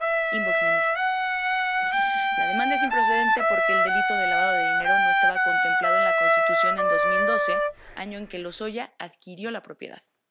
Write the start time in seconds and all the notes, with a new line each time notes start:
0.00 E5
0.95 F#5
1.92 G5
2.90 A5
3.39 E5
3.87 F#5
4.84 G5
5.34 F#5
5.82 E5
6.77 D5